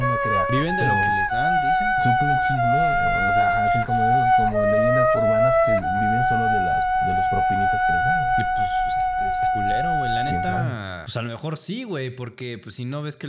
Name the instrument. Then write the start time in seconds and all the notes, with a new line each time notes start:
flute
0.00 C#5
0.66 G#5
1.28 F#5
2.56 F5
3.86 F#5
4.51 D#5
5.15 E5
5.80 F#5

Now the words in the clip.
no me creas. Viven de lo que les dan, dicen. Supe un chisme, o sea, así como de esos, como leyendas urbanas que viven solo de las, de los propinitas que les dan, güey. Y pues este, es culero, güey. La ¿Quién neta, pues a lo mejor sí, güey, porque pues si no ves que